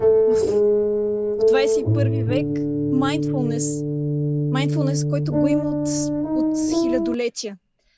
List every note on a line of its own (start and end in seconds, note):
0.00 0.45 A3
0.46 1.37 G#3
1.37 1.84 A3
1.85 2.27 A2
2.27 5.27 D3
5.32 6.23 D4
6.23 6.70 D#4
6.71 7.14 E4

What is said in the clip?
в, в 21 век mindfulness. Mindfulness, който го има от, от хилядолетия.